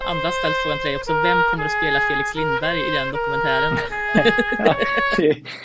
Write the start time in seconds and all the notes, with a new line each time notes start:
0.00 C5
1.06 A#4
1.57 G#4
2.35 A#4
2.61 C5
3.13 A#4
3.90 G#4
4.70 C#5